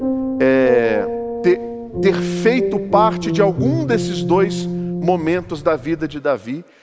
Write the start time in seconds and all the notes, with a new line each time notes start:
0.00 C4
0.64 A#3
1.94 F3
2.56 G3
2.91 F3
3.22 E3
3.56 C3
3.88 F3